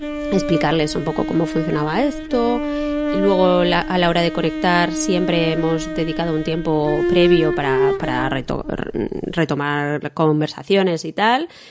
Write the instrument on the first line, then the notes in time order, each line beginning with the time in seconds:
viola
0.00 D4
0.81 D#4
2.29 D4
3.80 D#4
6.84 F4
7.62 G4
8.01 D#4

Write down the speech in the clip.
explicarles un poco cómo funcionaba esto, y luego a la hora de conectar siempre hemos dedicado un tiempo previo para, para retomar conversaciones y tal.